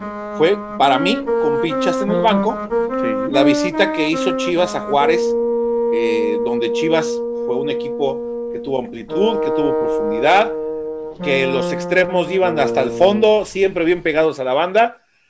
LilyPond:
\new Staff \with { instrumentName = "bassoon" } { \time 4/4 \tempo 4 = 145 gis2 cis'4 ais4 | c'4 f8 g8 gis8 ais8 c'4 | d'4 dis'4 c'4 gis4 | ais1~ |
ais1~ | ais2 dis2~ | dis2. f4~ | f2 ais,2 | }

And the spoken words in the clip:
fue para mí con pichas en el banco, Sí. la visita que hizo Chivas a Juárez, eh, donde Chivas fue un equipo que tuvo amplitud, que tuvo profundidad, que los extremos iban hasta el fondo, siempre bien pegados a la banda.